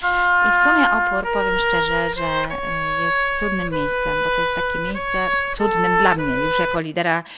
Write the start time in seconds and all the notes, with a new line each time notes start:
0.01 F4
1.23 A#4
2.16 C5
2.49 C#5
3.71 B4
4.93 C#5
5.58 A4
6.17 B4